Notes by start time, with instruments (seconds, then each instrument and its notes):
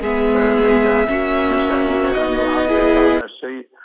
0.00 cello G#3, viola B3, violin G#4 E5
1.07 cello A#3, viola C#4, violin F#4
2.12 cello B3, viola D#4, violin D#5
2.67 viola E4, violin G#4